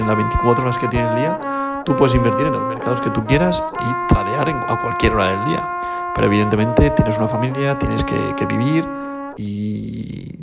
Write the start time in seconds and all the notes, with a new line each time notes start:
0.00 F4
0.94 D#4
1.40 C#4
1.85 C4
2.80 C#4
3.26 D#4
3.75 F4
6.57 D#4
7.49 C#4